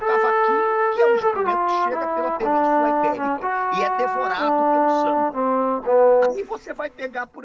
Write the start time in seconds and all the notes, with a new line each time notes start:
0.00 A4
0.96 A#4
1.21 A4
1.35 G4
1.45 F4
1.92 E4
2.43 D4
3.16 C#4
3.42 F#4
4.38 D4
5.33 C4
5.85 B3